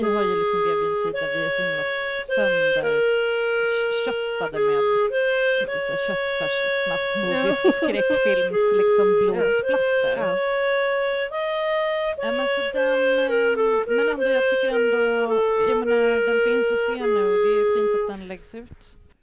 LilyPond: \new Staff \with { instrumentName = "clarinet" } { \time 4/4 \tempo 4 = 106 gis'2 cis''2 | c''4 ais'2. | gis'4 c''4 cis''2~ | cis''2 c''4 gis'4~ |
gis'8 ais'8 c''4 cis''2 | dis''4. cis''4 c''4 ais'8 | a'8 ais'8 c''4 ais'4 a'4 | ais'2 gis'2 | }